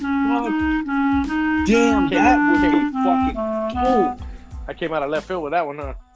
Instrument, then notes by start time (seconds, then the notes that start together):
clarinet
0.00 C#4
0.42 D#4
0.84 C#4
1.26 D#4
1.69 C#4
2.10 D4
2.91 C4
3.33 A3
3.73 B3